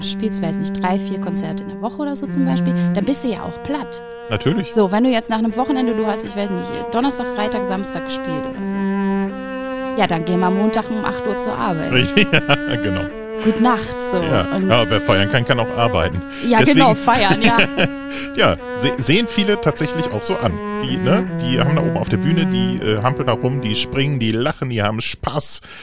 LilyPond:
\new Staff \with { instrumentName = "cello" } { \time 4/4 \tempo 4 = 79 g2. f4 | ais2.~ ais16 a8.~ | a16 ais4 b4 c'4 g8.~ | g16 c'4 a4 b4 cis'8.~ |
cis'16 d'4 a4 b8 cis'8 d'8.~ | d'16 b4 cis'2~ cis'8.~ | cis'8 b8 ais4 b8 ais8 gis8 fis8 | e4 fis4 b,2 | }